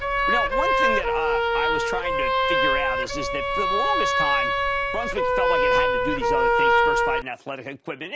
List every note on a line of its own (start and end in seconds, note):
0.00 0.50 C#5
0.50 1.02 C5
1.03 2.02 A#4
2.02 3.06 C5
3.08 5.15 C#5
5.16 6.19 B4
6.20 7.22 A#4